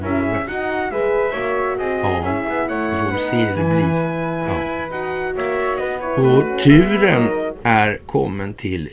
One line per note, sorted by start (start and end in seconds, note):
0.00 0.46 C#4
0.00 0.44 E4
0.00 0.21 A#4
0.00 0.47 E5
0.21 0.43 G#4
0.46 0.90 D#4
0.46 0.91 D#4
0.46 0.90 F#4
0.46 0.91 F#5
0.90 1.33 G#3
0.90 1.32 G#4
0.90 1.31 B4
0.90 1.78 E5
1.31 1.77 A#3
1.31 2.21 F#4
1.31 1.76 C#5
1.77 2.22 C4
1.77 2.66 G#4
1.77 2.22 D#5
2.22 2.44 C#4
2.22 3.12 E4
2.22 2.68 E5
2.48 2.69 B3
2.68 3.11 A3
2.68 3.10 C#5
2.68 3.55 F#5
3.10 3.55 B3
3.10 3.56 D#4
3.10 5.32 B4
3.55 4.44 E3
3.55 4.91 E4
3.55 4.89 G#5
4.46 4.90 E4
4.90 5.35 D#4
4.90 6.01 F#4
4.90 5.35 F#5
5.35 5.80 A#3
5.35 5.79 C#5
5.35 5.76 E5
5.76 6.20 B3
5.76 6.23 B4
5.76 5.98 D#5
6.01 6.24 E4
6.01 6.23 C#5
6.20 6.65 A3
6.20 6.46 D#4
6.20 6.69 F#4
6.20 6.67 B4
6.47 6.68 C#4
6.68 7.13 G#3
6.68 7.12 B3
6.68 7.12 B4
6.68 7.11 E5
7.11 7.58 F#3
7.11 7.57 D#4
7.11 7.57 A#4
7.11 7.55 D#5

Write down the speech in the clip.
vore bäst. Ja, vi får väl se hur det blir. Ja. Och turen är kommen till